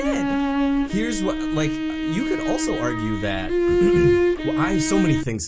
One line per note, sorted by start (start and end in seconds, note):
0.00 0.87 C#4
0.89 3.49 D#4
3.49 4.36 F4
4.38 5.23 D#4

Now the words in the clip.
did. Here's what, like, you could also argue that. well, I have so many things